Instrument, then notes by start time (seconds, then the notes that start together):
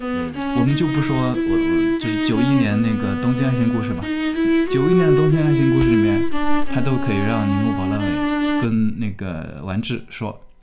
viola
0.00 B3
0.34 C#4
0.67 D#4
1.34 E4
2.00 D#4
2.32 C#4
2.68 B3
4.02 D#4
4.35 E4
4.67 F#4
5.31 E4
6.31 D4
6.66 C#4
7.99 D4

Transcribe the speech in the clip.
嗯我们就不说我我就是九一年那个《东京爱情故事》吧，九一年的《东京爱情故事》里面，他都可以让铃木保奈美跟那个丸治说